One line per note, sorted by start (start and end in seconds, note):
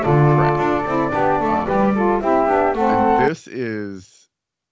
0.00 0.57 D3
0.00 0.81 F4
0.00 1.12 A4
0.00 2.19 D5
0.57 0.84 D4
0.84 1.11 C4
0.84 1.10 E4
1.10 1.40 B3
1.10 1.64 D4
1.10 1.39 G4
1.40 1.67 A3
1.40 1.66 A4
1.66 2.21 G3
1.66 1.94 G4
1.66 1.93 B4
1.94 2.21 F4
1.94 2.21 A4
2.19 2.47 C4
2.19 2.47 E4
2.19 2.76 G4
2.19 2.73 E5
2.47 2.73 B3
2.47 2.74 D4
2.73 3.27 A3
2.73 3.28 C4
2.73 3.28 A4
2.73 3.28 F#5